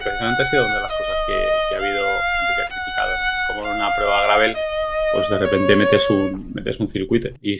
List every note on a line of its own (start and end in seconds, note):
0.00 0.89 F#5
0.89 1.78 D#5
1.78 2.69 F5
2.70 3.61 F#5
3.64 4.53 F5
4.53 5.44 D#5
5.44 6.35 C#5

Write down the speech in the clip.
precisamente ha sido una de las cosas que, ha habido gente que ha criticado, ¿no? Como en una prueba gravel, pues de repente metes un, metes un circuito. Y